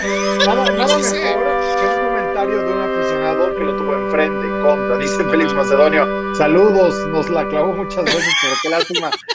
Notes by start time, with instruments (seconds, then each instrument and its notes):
0.00 bassoon G3, clarinet G4, oboe B4, flute D5
1.19 bassoon B3, oboe D5, flute F5
2.34 bassoon C4, oboe C5, flute D#5
3.50 bassoon G3, oboe B4, flute D5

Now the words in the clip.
Nada, mejor que un comentario de un aficionado que lo tuvo enfrente, en contra, dice Félix Macedonio. Saludos, nos la clavó muchas veces, pero qué lástima.